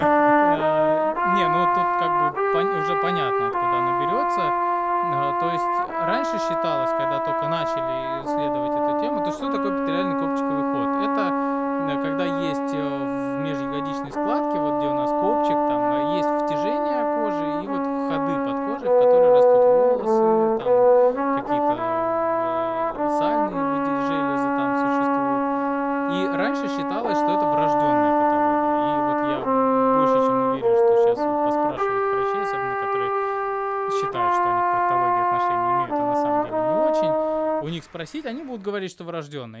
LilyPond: \new Staff \with { instrumentName = "trombone" } { \time 4/4 \tempo 4 = 51 d'8 dis'8 f'4 g'4 f'4~ | f'4 e'2 d'4 | cis'1 | d'2. cis'4 |
b4 a8 b8 cis'16 d'16 e'4 d'8 | cis'2. d'4~ | d'4 c'4 ais8 d'8 g'4~ | g'4 f'4. d'8 dis'4 | }